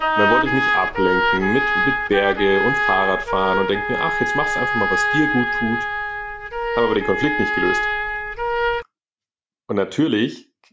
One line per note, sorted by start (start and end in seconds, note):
0.00 0.44 D#4
0.44 0.91 G#4
0.94 1.40 A#4
1.40 2.10 G#4
2.11 2.34 G4
2.35 3.26 G#4
3.26 3.72 A#4
3.72 6.51 G#4
6.51 6.97 A#4
6.99 8.37 G#4
8.37 8.82 A#4